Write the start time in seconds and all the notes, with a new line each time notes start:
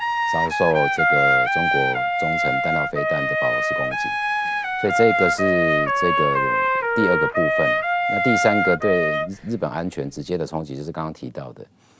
0.00 A#5
0.49 G#5
0.74 G5
0.98 F5
1.45 G5
1.94 F5
2.94 D#5
3.91 G#5
4.63 F#5
4.88 F5
5.37 D#5
5.86 C#5
6.34 C5
6.82 A#4
7.33 D#5
7.82 F5
8.80 D#5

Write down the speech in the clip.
遭受这个中国中程弹道飞弹的饱和式攻击。所以这个是这个第二个部分啊。那第三个对日本安全直接的冲击，就是刚刚提到的，